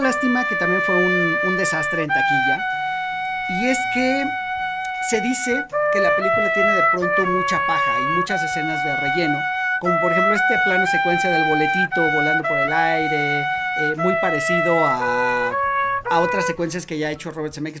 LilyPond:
\new Staff \with { instrumentName = "trumpet" } { \time 4/4 \tempo 4 = 116 d''1 | g''4 fis''2.~ | fis''2. d''4 | e''4. d''8 cis''2 |
fis''2. e''4 | fis''4 g''2 fis''4 | e''8 fis''2~ fis''8 e''4~ | e''4 b'4 cis''4 b'4 | }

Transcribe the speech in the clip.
lástima que también fue un, un desastre en taquilla. Y es que se dice que la película tiene de pronto mucha paja y muchas escenas de relleno, como por ejemplo este plano secuencia del boletito volando por el aire, eh, muy parecido a, a, otras secuencias que ya ha hecho Robert Zemeckis,